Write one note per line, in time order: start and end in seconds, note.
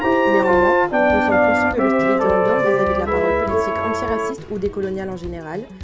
0.00 0.47 E4
0.00 0.46 G4
0.00 0.88 C5
0.00 0.43 A#5
0.44 0.89 F4
0.44 0.91 F4
0.44 0.87 A5
0.89 1.77 B3
0.89 1.77 D4
0.89 1.76 D5
0.89 1.31 G5
1.31 1.74 F5
1.77 2.20 C4
1.77 2.18 G4
1.77 3.08 C5
1.77 2.20 E5
2.18 2.62 F#3
2.18 2.61 A4
2.18 3.05 D5
2.62 3.04 G3
2.62 3.07 G4
3.04 3.48 G#3
3.04 4.37 E4
3.04 3.50 B4
3.04 3.48 E5
3.48 4.37 A3
3.48 4.37 A4
3.48 4.35 C#5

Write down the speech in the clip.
Néanmoins, nous sommes conscients de l'hostilité ambiante vis-à-vis de la parole politique antiraciste ou décoloniale en général,